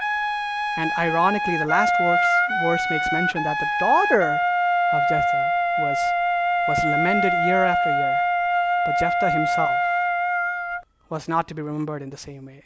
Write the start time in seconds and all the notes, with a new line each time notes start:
0.00 G#5
1.68 F5
2.48 F#5
3.34 G#5
4.19 F5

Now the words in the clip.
And ironically, the last verse, verse makes mention that the daughter of Jephthah was, was lamented year after year, but Jephthah himself was not to be remembered in the same way.